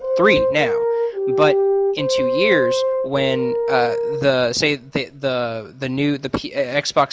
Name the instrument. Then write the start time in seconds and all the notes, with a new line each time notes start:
horn
0.00 C5
0.56 A#4
1.12 G4
1.96 C5
3.13 A#4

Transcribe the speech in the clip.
3 now. But in 2 years when uh, the say the the the new the P- Xbox